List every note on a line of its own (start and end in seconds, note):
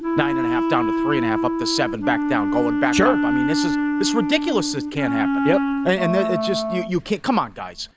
0.00 1.97 E4
1.98 4.93 D4
4.93 5.92 C#4
5.93 6.91 A3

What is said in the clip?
Nine and a half down to three and a half, up to seven, back down, going back Sure. up. I mean, this is it's ridiculous. This can't happen. Yep. And, and it just you you can't. Come on, guys.